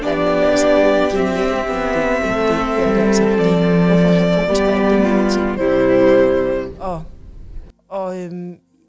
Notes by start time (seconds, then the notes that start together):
0.00 B3 D4 G4 D5
1.14 C4 E5
1.67 B3
2.21 A3 A4
2.84 G3
3.37 F3 D5
4.47 G3 B3 G4
5.03 F4
5.56 C3 G3 E4 C5